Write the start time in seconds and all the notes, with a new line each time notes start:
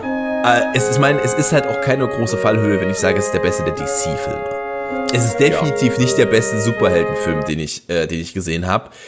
0.00 C4 D#4 D#5 G#5
0.75 G#3 G#4 C5 F#5
1.52 C#4 C#5 F5
1.89 D#5
2.25 F#3 A#4
2.98 G#3 G#4 C5
3.76 C#4 C#5 F5
4.89 C4
5.27 A#3 A#4
5.63 G#3
6.00 G3 D#5
6.76 G#3 G#4 C5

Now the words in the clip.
Äh, es ist mein, es ist halt auch keine große Fallhöhe, wenn ich sage, es ist der beste der DC-Filme. Es ist definitiv ja. nicht der beste Superheldenfilm, den ich, äh, den ich gesehen habe.